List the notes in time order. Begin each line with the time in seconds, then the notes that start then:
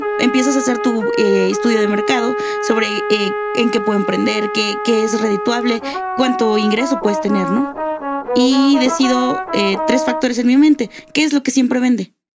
0.00 G#4
1.00 A#4
1.51 G#4
5.81 C#4
5.93 F#4
6.78 E4
7.04 D#4
7.26 C#4
7.76 D#4
8.00 C#4
8.26 B3
8.50 C#4
8.73 D#4
8.87 E4
9.02 F#4
9.47 E4
9.76 D#4